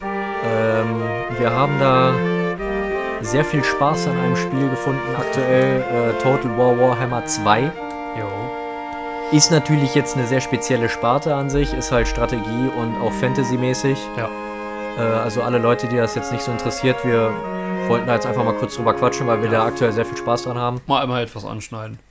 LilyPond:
<<
  \new Staff \with { instrumentName = "trumpet" } { \time 4/4 \tempo 4 = 93 d''4. dis''8 f''4 c''8 d''8 | dis''4 d''4 c''4 d''4 | dis''4 f''4 d''4 g''4 | f''1~ |
f''2 g''2 | ais''4 gis''2. | dis''4 f''2 dis''4~ | dis''8 cis''2.~ cis''8 | }
  \new Staff \with { instrumentName = "violin" } { \time 4/4 ais'2 c''8 ais'8 a'4 | g'4 f'8 g'8 a'4 ais'4~ | ais'4 c''4 ais'2~ | ais'1~ |
ais'1~ | ais'4 c''2.~ | c''4 cis''2~ cis''8 c''16 ais'16 | c''4 gis'2. | }
  \new Staff \with { instrumentName = "saxophone" } { \time 4/4 g'4 f'2. | ais8 c'8 d'8 dis'8 f'2 | g'4 f'2 dis'4 | d'1~ |
d'2 dis'2~ | dis'1 | gis'2 ais'2 | gis'8 dis'8 f'2. | }
  \new Staff \with { instrumentName = "cello" } { \time 4/4 g8 a8 ais4 a8 g8 f4 | g8 a8 ais4 f4 ais4 | a8 g8 a4 ais4 dis4 | ais1~ |
ais2 dis'2 | g4 gis2.~ | gis4 cis'8 c'8 ais8 gis8 fis4 | gis4 cis2. | }
>>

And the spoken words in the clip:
ähm, wir haben da sehr viel Spaß an einem Spiel gefunden, aktuell äh, Total War Warhammer 2. Jo. Ist natürlich jetzt eine sehr spezielle Sparte an sich, ist halt Strategie und auch Fantasy-mäßig. Ja. Äh, also alle Leute, die das jetzt nicht so interessiert, wir wollten da jetzt einfach mal kurz drüber quatschen, weil wir Ja. da aktuell sehr viel Spaß dran haben. Mal einmal etwas anschneiden.